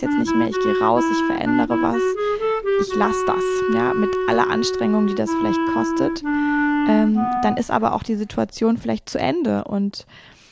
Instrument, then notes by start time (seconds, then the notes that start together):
clarinet
0.00 D4
0.23 E4
0.49 F#4
0.92 E4
1.42 D4
1.67 E4
1.90 F#4
2.14 G#4
2.38 A4
2.63 G4
2.87 F#4
5.23 E4
6.21 D4
7.11 B3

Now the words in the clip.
jetzt nicht mehr, ich gehe raus, ich verändere was, ich lasse das, ja, mit aller Anstrengung, die das vielleicht kostet ähm, dann ist aber auch die Situation vielleicht zu Ende und